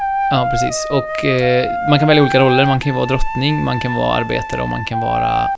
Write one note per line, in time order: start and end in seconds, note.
0.00 0.35 G5
0.35 0.68 F5
0.68 1.38 D#5
1.40 2.08 F5
2.08 2.77 G5
2.80 4.90 A5
4.91 5.55 G5